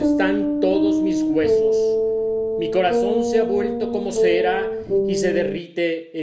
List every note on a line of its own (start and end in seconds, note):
0.00 0.70 D4
0.70 1.43 D#4
1.43 2.87 A3
2.87 4.14 A#3
4.14 4.86 A3
4.88 5.58 G3